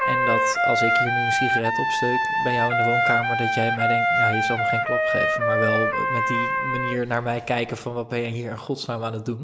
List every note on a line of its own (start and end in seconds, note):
0.00 0.54 C5
0.54 1.06 F5
1.06 1.60 G5
1.63 2.70 A5
2.70 3.23 F5
3.23 3.77 G5
3.78 4.32 F5
4.32 4.57 G5
4.57 4.85 F5
4.85 5.39 D#5
5.39 5.92 D5
5.92 7.00 C5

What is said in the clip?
En dat als ik hier nu een sigaret opsteuk bij jou in de woonkamer, dat jij mij denkt, nou je zal me geen klap geven, maar wel met die manier naar mij kijken van wat ben je hier in godsnaam aan het doen.